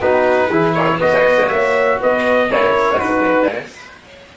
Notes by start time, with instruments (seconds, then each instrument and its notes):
0.00 tuba B3, trombone D#4, horn F#4, trumpet B4
0.48 tuba E3, trombone E4, horn G#4
0.73 horn A#4, trumpet C#5
0.97 tuba B3, trombone F#4, horn B4, trumpet D#5
1.48 tuba A#3, horn C#5, trumpet E5
1.99 tuba B3, horn B4, trumpet D#5
2.50 tuba C#4, trombone E4, horn A#4, trumpet C#5
2.95 tuba D#4, trombone F#4, trumpet B4
3.03 horn B4